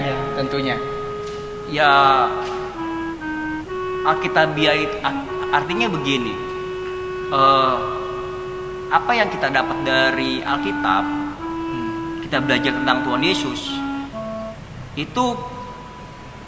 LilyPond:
\new Staff \with { instrumentName = "clarinet" } { \time 4/4 \tempo 4 = 132 gis'1 | fis'2 e'4 dis'4 | fis'2 gis'4 cis'8 fis'8~ | fis'8 f'8 fis'2.~ |
fis'1~ | fis'4 e'2 d'4~ | d'4 e'2 d'4~ | d'2 cis'4 a4 | }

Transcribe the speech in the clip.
Iya. Tentunya. Ya, Alkitabiah itu art- artinya begini. eh, apa yang kita dapat dari Alkitab. Kita belajar tentang Tuhan Yesus, itu